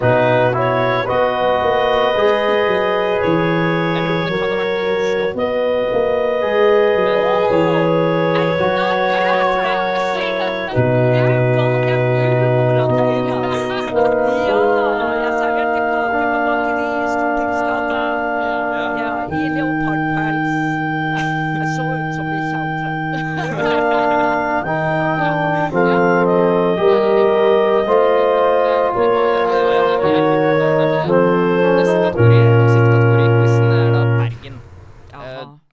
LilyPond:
<<
  \new Staff \with { instrumentName = "clarinet" } { \time 4/4 \tempo 4 = 56 b'8 cis''8 dis''2 cis''4~ | cis''4 dis''2 cis''4~ | cis''2 b'2 | dis''4 f''2.~ |
f''2 g''2~ | g''2 f''4 g''4 | f''8 dis''2~ dis''8 cis''8 c''8 | cis''4 c''4 ais'2 | }
  \new Staff \with { instrumentName = "horn" } { \time 4/4 fis'4 b'2. | ais'4 b'2.~ | b'4 ais'4 fis'2~ | fis'4 b'4 ais'2~ |
ais'1~ | ais'1 | a'4 ais'4 c''4 ais'4~ | ais'4 a'4 f'2 | }
  \new Staff \with { instrumentName = "trombone" } { \time 4/4 dis'8 e'8 fis'4 gis'2 | fis'2 gis'2 | fis'4. e'8 dis'2~ | dis'2. d'4~ |
d'2 dis'2~ | dis'2 d'4 dis'8 d'8 | c'4 g'4 f'2 | fis'8 dis'8 c'8 cis'16 dis'16 cis'2 | }
  \new Staff \with { instrumentName = "tuba" } { \time 4/4 b,4 b8 ais8 gis8 fis8 e4 | fis4 b8 ais8 gis8 fis8 e4 | fis2 b,2 | b4 ais8 gis8 ais2~ |
ais2 dis2~ | dis2 ais4 dis4 | f4 g4 a4 ais4 | dis4 f4 ais,2 | }
>>